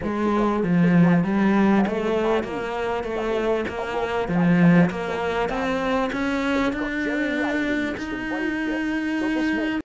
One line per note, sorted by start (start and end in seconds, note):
0.02 0.63 G#3
0.63 1.24 F3
1.24 1.85 G3
1.86 2.43 A3
2.43 3.03 A#3
3.03 3.65 A3
3.68 4.28 A#3
4.28 4.90 F3
4.90 5.49 A#3
5.49 6.10 C4
6.12 6.73 C#4
6.73 7.95 D4
7.97 9.80 D#4